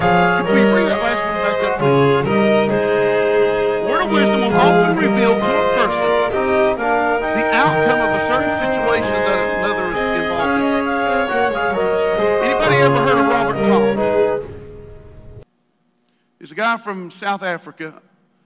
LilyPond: <<
  \new Staff \with { instrumentName = "clarinet" } { \time 4/4 \tempo 4 = 133 f''4 dis''2. | cis''4 dis''4 c''2~ | c''8 cis''8 dis''4 f''4 dis''4~ | dis''4 d''4 dis''4 f''4 |
g''1 | gis''2. f''8 dis''8 | f''4 fis''8 f''8 dis''2 | cis''4 f''4 dis''8 cis''8 b'4 | }
  \new Staff \with { instrumentName = "violin" } { \time 4/4 cis''2. c''4 | gis'4 ais'4 gis'2~ | gis'4 ais'4 gis'4 ais'4 | c''4 ais'4 g'4 ais'4~ |
ais'2. c''4~ | c''2 dis''4 cis''4~ | cis''2. c''4 | gis'2 ais'4 gis'4 | }
  \new Staff \with { instrumentName = "trombone" } { \time 4/4 gis'4 ais'4 gis'4. fis'8 | f'4 dis'2.~ | dis'2 gis4 ais4 | f'2 dis'4 d'4 |
dis'1~ | dis'2 gis'2~ | gis'4 fis'8 gis'8 ais'4 gis'8 fis'8 | f'4 cis'4 ais4 dis'4 | }
  \new Staff \with { instrumentName = "double bass" } { \time 4/4 f4 g4 gis2 | cis4 g4 gis2~ | gis4 g4 f4 g4 | gis4 ais4 c'4 ais4 |
dis'4 dis4 dis'8 d'8 c'8 ais8 | gis2 c'4 cis'4~ | cis'8 c'8 ais8 gis8 fis4 gis4 | cis4 cis'4 g4 gis4 | }
>>